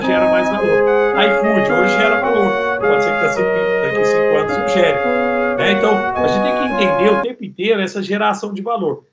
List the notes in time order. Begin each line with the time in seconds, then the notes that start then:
0.00 C4 D#4 D#5 G#5
0.57 G#3 G#4 C5
0.86 F#5
1.10 C#4 C#5 F5
1.43 D#5
1.68 B3 F5
2.23 A#3 F#4 F#5
2.80 G#3 G#4 F5
3.35 F#3 A#4 D#5
3.89 G#3 G#4 C5
4.47 C#4 C#5 F5
5.03 B3
5.57 A#3 F#4 F#5
6.13 B3 D#5 G#5
6.67 C#4 F4 C#5